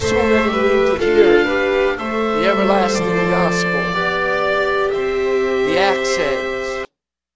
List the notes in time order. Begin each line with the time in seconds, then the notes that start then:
0.00 A3 A4 C5 E5
0.47 G4 B4
0.98 D4 F4 A4 F5
1.44 G4 B4
1.98 A3 A4 C5 E5
2.46 G3
2.94 F3 D5
3.91 B3 G4 D5
4.90 C4 C5 E5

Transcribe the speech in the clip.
so many need to hear the everlasting gospel the axe heads